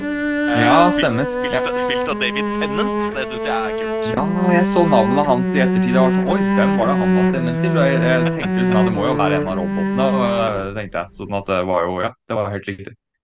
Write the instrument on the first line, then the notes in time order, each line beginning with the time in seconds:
cello
0.00 D4
1.04 B3
2.09 G#3
3.11 A3
4.18 G3
5.26 F#3
6.26 G3
6.84 F#3
7.33 E3
8.43 F#3
8.93 D3
9.50 G3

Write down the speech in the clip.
Eh, Ja, stemmer. Spilt, spilt av David Tennant. Det syns jeg er kult. Ja, jeg så navnet hans i ettertid. Jeg var sånn, Oi, hvem var det han var stemmen til? Og jeg, jeg tenkte liksom, ja, det må jo være en av robotene. Og, øh, tenkte jeg. Sånn at det var jo, ja, det var helt riktig.